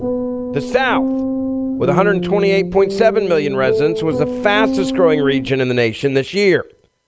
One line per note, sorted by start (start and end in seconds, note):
0.00 0.89 B3
0.89 1.80 C4
1.82 2.72 F3
2.72 3.63 G3
3.64 4.09 A3
4.10 4.53 B3
4.53 5.44 C4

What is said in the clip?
The South, with 128.7 million residents, was the fastest growing region in the nation this year.